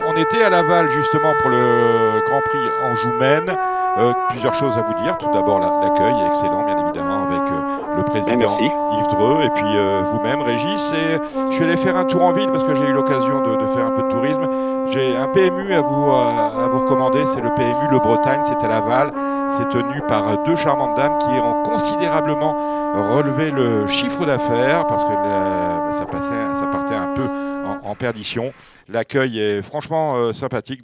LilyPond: \new Staff \with { instrumentName = "trombone" } { \time 4/4 \tempo 4 = 69 a'1 | fis'4 e'4 d'2 | cis'4 d'2.~ | d'4 c'2.~ |
c'2 d'4 c'4 | d'2 cis'4 d'4~ | d'2. cis'4 | d'2 cis'2 | }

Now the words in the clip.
on, on était à Laval justement pour le Grand Prix Anjou-Maine. Euh, plusieurs choses à vous dire. Tout d'abord, la- l'accueil est excellent, bien évidemment, avec euh, le Eh, président merci. Yves Dreux et puis euh, vous-même, Régis. Et je suis allé faire un tour en ville parce que j'ai eu l'occasion de, de faire un peu de tourisme. J'ai un PMU à vous, à vous recommander. C'est le PMU Le Bretagne. C'est à Laval. C'est tenu par deux charmantes dames qui ont considérablement relevé le chiffre d'affaires parce que la- ça, passait, ça partait un peu en, en perdition. L'accueil est franchement sympathique.